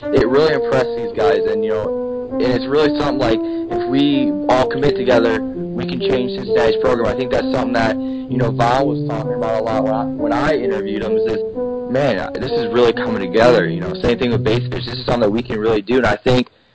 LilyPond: \new Staff \with { instrumentName = "tuba" } { \time 4/4 \tempo 4 = 130 d'8 c'8 ais4. a4. | b4 c'4 d'4 e'4 | f'4 d'4 ais8 g8 c'4 | f4 g4 a4 b4 |
c'2 c4 d4 | b4 c'4 d'4 g4 | a4 b4 cis'4 ais4 | b4 e4 fis4 b,4 | }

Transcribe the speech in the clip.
It really impressed these guys, and you know, and it's really something like if we all commit together, we can change Cincinnati's program. I think that's something that you know Val was talking about a lot when I, when I interviewed him. Is this man? This is really coming together. You know, same thing with base pitch. This is something that we can really do, and I think